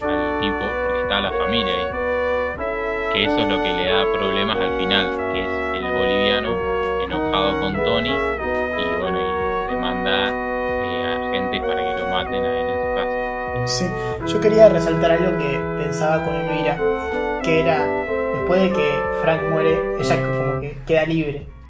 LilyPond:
<<
  \new Staff \with { instrumentName = "trumpet" } { \time 4/4 \tempo 4 = 93 d''2 cis''4 d''4 | e''4 fis''4 cis''4 fis''4 | e''4 dis''4 cis''4 fis''4 | e''4 dis''4 cis''4 dis''4~ |
dis''2 fis''4 dis''4~ | dis''2 b'2~ | b'4 g''4 fis''4 e''4~ | e''4 d''2 e''4 | }
  \new Staff \with { instrumentName = "horn" } { \time 4/4 a'4 b'4 cis''4 b'4 | a'2~ a'8 g'8 fis'4~ | fis'2. ais'4 | gis'4 fis'8 gis'8 ais'4 b'4~ |
b'2 cis''4 b'4~ | b'4. a'8 gis'2~ | gis'4 b'4 a'4 g'4 | c''2 b'4 c''4 | }
  \new Staff \with { instrumentName = "trombone" } { \time 4/4 fis'1 | e'4 d'4 e'4 cis'4~ | cis'4 b4 ais4 dis'8 cis'8 | b8 cis'8 dis'8 e'8 fis'2~ |
fis'1~ | fis'2 e'2~ | e'4. d'8 c'8 d'8 e'8 d'8 | c'4 a'4 g'2 | }
  \new Staff \with { instrumentName = "tuba" } { \time 4/4 d'4 b4 ais4 b4 | cis'4 d'4 a4 ais4~ | ais4 b4 fis4 dis4 | gis8 ais8 b4 fis4 b4~ |
b2 ais4 b4~ | b4 b,4 e2~ | e2 a8 b8 c'8 b8 | a8 g8 fis4 g4 c4 | }
>>